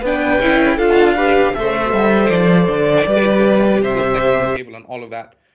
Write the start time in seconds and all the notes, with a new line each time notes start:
0.00 B3 D4 B4 G5
0.39 C#4 E4
0.76 D4 F4 A4 F5
1.16 G4 B4
1.54 A3 A4 C5 E5
1.92 G3
2.29 F3 D5
2.67 D3
3.06 G3 G4 B4
3.82 C3 C5 E5